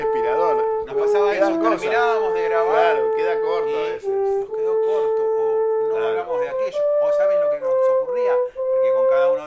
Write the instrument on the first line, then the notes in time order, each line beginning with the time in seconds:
horn
0.00 A4
0.91 G#4
1.36 E4
1.79 A4
4.02 G4
4.49 A4
6.26 B4
6.49 C5
6.72 D5
7.60 C5
8.05 B4
8.55 C5